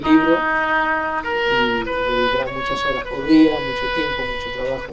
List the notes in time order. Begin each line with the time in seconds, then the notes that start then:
0.02 D#4
1.23 A#4
1.85 B4
2.46 C#5
3.04 B4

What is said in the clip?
libro y le dedicaba muchas horas por día, mucho tiempo, mucho trabajo,